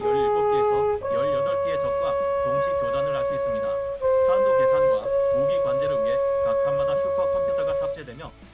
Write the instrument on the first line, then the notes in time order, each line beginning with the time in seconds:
horn
0.00 G#4
1.01 C#5
4.00 C5
5.02 C#5